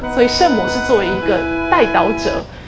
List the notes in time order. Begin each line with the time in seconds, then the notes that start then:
0.00 B3 D#4 B4 F#5
1.20 E4 G#5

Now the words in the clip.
所以圣母是作为一个代祷者，